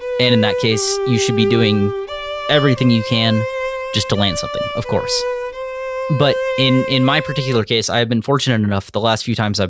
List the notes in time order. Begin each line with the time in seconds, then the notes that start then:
0.00 B4
0.69 G4
2.07 D5
2.75 C5
4.14 D5
4.84 B4
5.52 C5